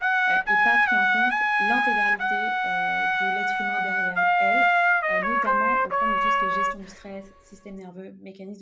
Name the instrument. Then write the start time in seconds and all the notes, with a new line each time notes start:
trumpet
0.00 F#5
0.46 G#5
0.87 F#5
1.30 G#5
2.18 F#5
4.15 F5
5.02 D#5
5.22 C#5
5.45 C5
5.90 C#5